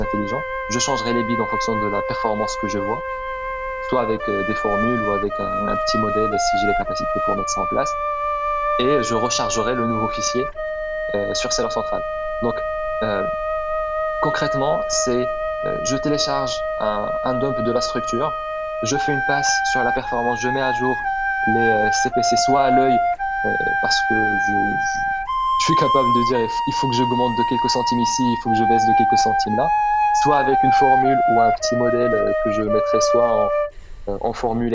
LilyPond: \new Staff \with { instrumentName = "flute" } { \time 4/4 \tempo 4 = 57 c''1 | d''4 dis''4 f''8 dis''8 d''4~ | d''2 dis''2~ | dis''1~ |
dis''2 g''4 gis''4 | g''4 f''4 g''2 | c'''4 ais''2 g''4 | gis''4 g''8 f''8 dis''4 d''4 | }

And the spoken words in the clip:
intelligent. Je changerai les bids en fonction de la performance que je vois, soit avec des formules ou avec un, un petit modèle si j'ai les capacités pour mettre ça en place. Et je rechargerai le nouveau fichier euh, sur Seller Central. Donc, euh, concrètement, c'est euh, je télécharge un, dump de la structure, je fais une passe sur la performance, je mets à jour les CPC soit à l'œil parce que je, je, suis capable de dire il faut que je augmente de quelques centimes ici, il faut que je baisse de quelques centimes là, soit avec une formule ou un petit modèle que je mettrai soit en, en formule